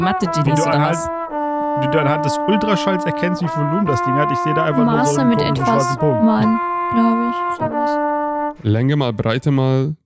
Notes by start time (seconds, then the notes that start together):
0.00 F#4
0.24 E4
0.48 D4
0.88 E4
1.30 D4
3.44 E4
3.85 F4
4.69 E4
4.95 D4
5.14 E4
5.59 F4
5.97 D#4
6.43 F4
7.59 D#4
7.70 D4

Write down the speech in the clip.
Wie Mathe-Genies du, oder anhand, was? wie du anhand des Ultraschalls erkennst, wie viel Volumen das Ding hat. Ich sehe da einfach nur so Maße einen mit komischen etwas schwarzen Punkt. mal, glaube ich, sowas. Länge mal Breite mal